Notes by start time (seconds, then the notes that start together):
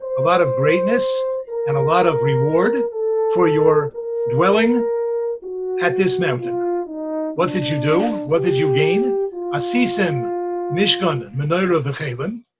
0.00 C5
1.47 A#4
2.92 A4
3.93 A#4
5.42 F#4
6.38 F4
6.85 D#4
7.35 D4
8.33 G4
9.31 F4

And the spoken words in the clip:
a lot of greatness and a lot of reward for your dwelling at this mountain. What did you do? What did you gain? Asisim Mishkan Menorah V'chelim.